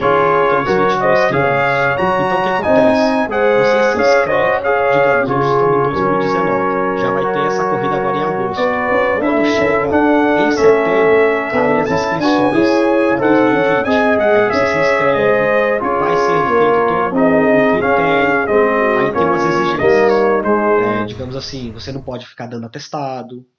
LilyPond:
<<
  \new Staff \with { instrumentName = "trumpet" } { \time 4/4 \tempo 4 = 91 cis''4. dis''8 f''4 ais''4 | gis''4 fis''4 f''8 dis''8 f''4 | cis''1~ | cis''4 d''4 e''4 fis''4 |
e''2 a''8 gis''4. | fis''4 gis''8 fis''8 e''4 dis''4 | cis''2 dis''4 f''4 | dis''4 cis''4 dis''8 cis''8 c''4 | }
  \new Staff \with { instrumentName = "horn" } { \time 4/4 gis'4 ais'8 c''8 cis''2 | dis''4 c''4 cis''8 c''8 cis''4 | gis'4 ais'2.~ | ais'4 b'4 a'2~ |
a'2~ a'8 b'8 cis''4 | c''8 cis''8 dis''4 cis''4 c''4 | gis'4 ais'4 gis'2~ | gis'8 fis'8 f'4 dis'2 | }
  \new Staff \with { instrumentName = "trombone" } { \time 4/4 f'4 fis'4 gis'4 fis'4 | dis'4 gis'4. fis'8 gis'4 | f'4 cis'2 fis'4~ | fis'2 e'4 d'4 |
cis'4. d'8 e'8 fis'8 gis'4 | a'4 gis'2. | f'2 dis'4 cis'4 | c'4 cis'4 ais4 gis4 | }
  \new Staff \with { instrumentName = "tuba" } { \time 4/4 cis'4 fis4 cis4 fis4 | c'4 gis4 cis'2 | cis4 fis2.~ | fis4 b8 cis'8 d'8 cis'8 d'4 |
a4. b8 cis'8 d'8 e'4 | dis'8 cis'8 c'8 gis8 cis'4 gis4 | cis'4 ais4 c'4 cis'4 | gis4 ais4 g4 gis4 | }
>>